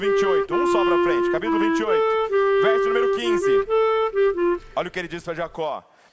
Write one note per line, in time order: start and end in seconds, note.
0.00 0.45 G4
0.49 1.40 F4
1.42 1.84 E4
1.84 2.29 A4
2.29 3.20 G4
3.21 3.40 F4
3.40 3.63 G4
3.66 4.12 A4
4.12 4.34 G4
4.34 4.56 F4